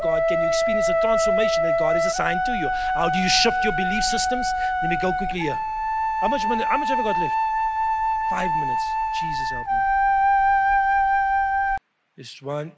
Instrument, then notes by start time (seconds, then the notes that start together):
flute
0.00 E5
2.12 F#5
5.38 A5
9.65 G5